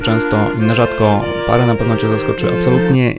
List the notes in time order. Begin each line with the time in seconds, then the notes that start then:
0.00 A#3 D4 F4 A#4
0.58 A3 F4 C5
1.19 A#3 A#4 D5
1.76 D#3 G4 C5
2.37 F3 F4 A4
2.68 D#4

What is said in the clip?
często, inne rzadko. Parę na pewno Cię zaskoczy. Absolutnie